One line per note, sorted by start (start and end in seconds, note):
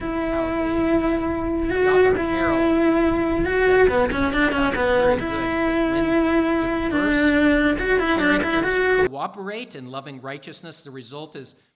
0.00 1.70 E4
1.70 2.13 F#4
2.16 3.45 E4
3.45 3.88 F#4
3.88 4.10 B3
4.11 4.33 C#4
4.33 4.51 D4
4.51 4.73 C#4
4.75 5.18 B3
5.19 6.91 E4
6.91 7.77 D4
7.79 7.99 F#4
7.99 8.19 E4
8.19 8.40 D4
8.43 8.63 E4
8.63 9.06 F#4